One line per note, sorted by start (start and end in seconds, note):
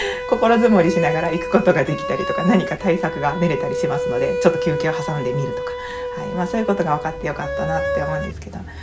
0.00 1.85 B4
1.85 2.77 C#5
2.79 7.40 B4
7.40 8.31 C#5